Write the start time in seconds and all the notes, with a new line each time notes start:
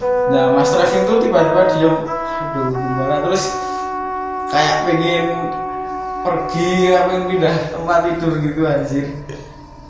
0.00 B3
1.35 D#4
2.06 E4
2.73 F#4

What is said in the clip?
Nah Mas Trevin tuh tiba-tiba diem. Aduh gimana? Terus kayak pengen pergi apa pengen pindah tempat tidur gitu anjir.